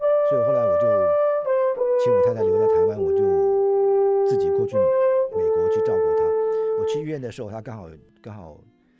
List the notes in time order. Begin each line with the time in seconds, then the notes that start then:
0.00 D5
1.45 C5
1.77 B4
2.36 A4
2.96 G4
4.71 C5
5.31 A4